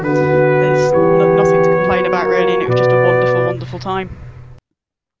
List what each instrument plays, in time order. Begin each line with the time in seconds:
0.00 tuba D3, trombone B3, horn F#4, trumpet B4
0.92 tuba E3, horn G4, trumpet C#5
1.80 tuba F#3, horn F#4
2.20 trombone A#3
2.66 tuba B2, trombone B3, trumpet D5